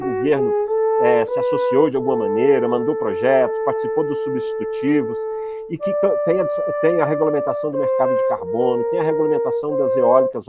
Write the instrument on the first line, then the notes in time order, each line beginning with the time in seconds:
horn
0.00 F#4
0.35 G#4
0.67 A4
1.27 B4
1.94 A4
5.79 D5
7.73 C5
8.38 A#4
9.68 C5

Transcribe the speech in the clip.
governo é, se associou de alguma maneira, mandou projetos, participou dos substitutivos, e que tem a, tem a regulamentação do mercado de carbono, tem a regulamentação das eólicas